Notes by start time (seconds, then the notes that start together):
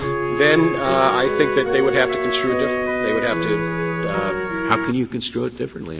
0.00 C#3 F4 G#4 C#5
0.83 F#3 F#4 A#4
1.23 G#3 B4
1.63 A#3 C#5 F#5
2.08 E5
2.47 B3 D#5
2.86 B4
3.27 E3 G#4 C#5
4.12 F#3 F#4 A#4
4.50 E4